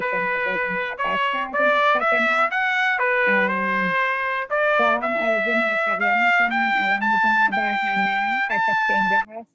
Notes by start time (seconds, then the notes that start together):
0.00 B4
0.97 C#5
1.52 D5
2.00 E5
2.50 F#5
2.98 B4
3.48 C5
4.50 D5
5.01 E5
6.00 F5
6.50 G5
7.00 A5
7.51 G5
8.49 A5